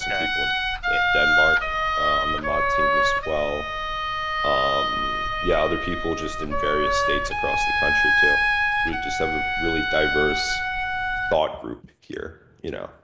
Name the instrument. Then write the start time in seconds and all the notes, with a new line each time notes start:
oboe
0.00 F#5
0.82 F5
1.60 D#5
2.42 C#5
3.22 D#5
6.50 C#5
7.30 G#5
8.92 F#5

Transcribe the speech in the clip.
some Okay. people in Denmark uh, on the mod team as well um yeah other people just in various states across the country too we just have a really diverse thought group here you know